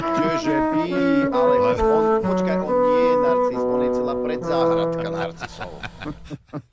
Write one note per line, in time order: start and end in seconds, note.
0.00 0.43 E4
0.43 0.87 D#4
0.89 1.30 C#4
1.30 1.74 B3
1.76 2.20 A3
2.22 2.66 F#3
2.66 3.51 B3
3.51 4.40 B2
4.40 5.29 E3